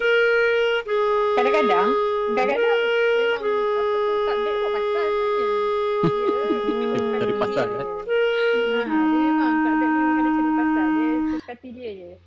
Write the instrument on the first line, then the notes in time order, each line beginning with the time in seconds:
clarinet
0.00 A#4
0.85 G#4
2.54 A#4
3.40 G#4
8.06 A#4
8.86 D#4